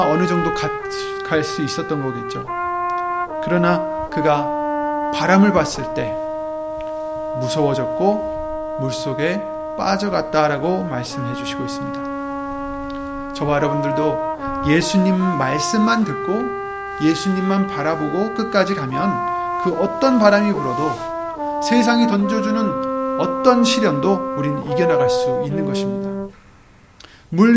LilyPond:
\new Staff \with { instrumentName = "trombone" } { \time 4/4 \tempo 4 = 73 gis'4 g'2 f'4 | dis'4 d'2 dis'4~ | dis'1~ | dis'4. cis'2~ cis'8~ |
cis'8 dis'4 cis'8 dis'8 f'4 g'8~ | g'2. f'4 | e'4 f'8 e'8 d'4 c'4~ | c'2 b4 g4 | }